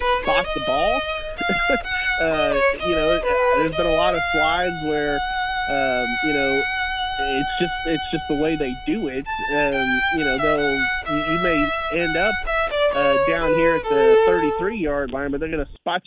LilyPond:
\new Staff \with { instrumentName = "violin" } { \time 4/4 \tempo 4 = 130 b'8 cis''8 dis''2 f''4 | fis''4 dis''8 cis''8 dis''4 b'4 | dis''4 f''4 fis''2~ | fis''1~ |
fis''1 | a''4 g''4 fis''8 e''8 fis''4 | e''2 fis''4 e''8 d''8 | cis''4 b'4 a'2 | }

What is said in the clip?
spot the ball. uh, you know, there's been a lot of slides where, um, you know, it's just it's just the way they do it. Um, you know, they'll you, you may end up uh, down here at the 33 yard line, but they're going to spot